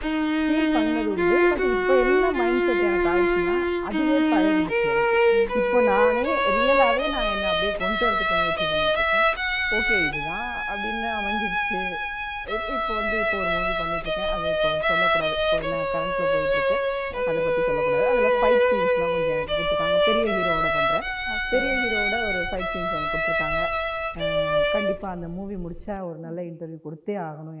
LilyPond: \new Staff \with { instrumentName = "violin" } { \time 4/4 \tempo 4 = 77 dis'4. f'8 fis'4 f'4~ | f'4 dis'4 ais'4 b'4 | cis''4 dis''4 e''4 dis''8 e''8 | fis''4 gis''2. |
e''2 dis''4 e''8 dis''8 | cis''2 b'2~ | b'4 d''4 e''4 fis''4~ | fis''4 e''2 d''4 | }